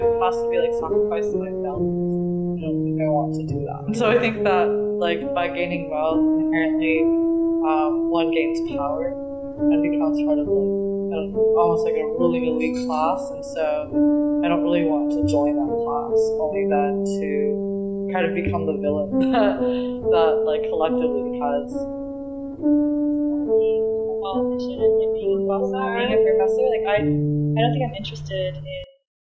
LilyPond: \new Staff \with { instrumentName = "tuba" } { \time 4/4 \tempo 4 = 69 ais4 gis8 fis8 f4 dis4 | cis4 gis4 cis'4 dis'4 | e'2 cis'4 d'4 | g4 a4 b4 cis'4 |
d'2 ais8 a8 g4~ | g2 c'8 b8 a4 | b4 cis'4 d'4 a4 | b8 a8 g4 a4 d4 | }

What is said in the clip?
has to be like sacrifice to my values. I don't think I want to do that. And so I think that like by gaining wealth inherently um, one gains power and becomes part of like almost like a ruling elite class and so I don't really want to join that class only then to kind of become the villain that that like collectively has being a politician, like being a diplomat, being a professor. Like I, I don't think I'm interested in